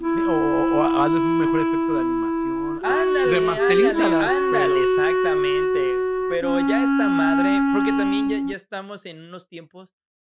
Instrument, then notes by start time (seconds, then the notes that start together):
clarinet
0.00 E4
2.81 F#4
3.56 G4
3.92 E4
4.24 F#4
6.41 C#4